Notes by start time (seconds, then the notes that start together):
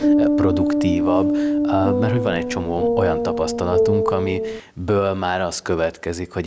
0.00 D4
1.83 B3
2.77 A#3
3.69 A3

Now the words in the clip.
eh, produktívabb, eh, mert hogy van egy csomó olyan tapasztalatunk, amiből már az következik, hogy